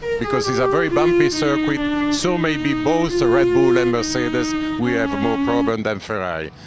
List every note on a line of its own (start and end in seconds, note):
0.02 0.23 A#4
0.23 0.43 G#4
0.43 0.87 G4
0.90 1.32 F4
1.32 1.75 D#4
1.75 2.19 D4
2.21 3.09 D#4
3.09 3.94 F4
3.94 4.82 D#4
4.82 5.69 C#4